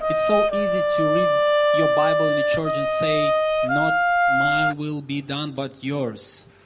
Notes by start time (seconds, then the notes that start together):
0.00 D#5
0.50 D5
2.63 D#5
3.67 F5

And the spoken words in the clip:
It's so easy to read your Bible in the church and say, Not my will be done, but yours.